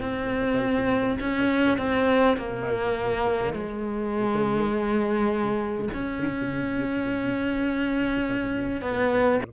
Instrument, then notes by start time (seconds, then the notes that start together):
cello
0.00 C4
1.20 C#4
1.78 C4
2.37 A#3
3.53 G#3
5.93 C#4
8.81 B3